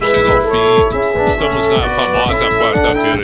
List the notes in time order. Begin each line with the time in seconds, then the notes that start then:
0.00 G#3 E4 B4 E5
0.42 A3 A4
0.48 C#5
0.91 C#4 G#4 E5
1.13 B3 D4
1.34 A3 C#4 A4
1.81 B3 F#4 B4 D5
2.27 C#4 E4 A4 E5
2.72 D4 F#5
2.95 E4 G5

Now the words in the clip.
chega ao fim. Estamos na famosa quarta-feira